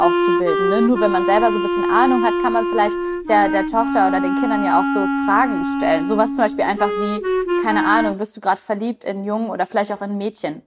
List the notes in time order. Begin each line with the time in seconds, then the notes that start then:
0.00 F4
0.43 G4
0.92 F4
3.24 D#4
3.70 C#4
6.75 G#4
7.20 F#4
7.45 F4
7.64 D#4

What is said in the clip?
auch zu bilden. Ne? Nur wenn man selber so ein bisschen Ahnung hat, kann man vielleicht der, der Tochter oder den Kindern ja auch so Fragen stellen. Sowas zum Beispiel einfach wie, keine Ahnung, bist du gerade verliebt in Jungen oder vielleicht auch in Mädchen?